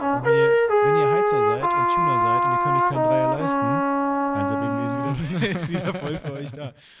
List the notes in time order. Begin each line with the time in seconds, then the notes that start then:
0.00 C#4
0.24 A#4
0.69 G#4
1.61 F4
2.93 D#4
3.38 C#4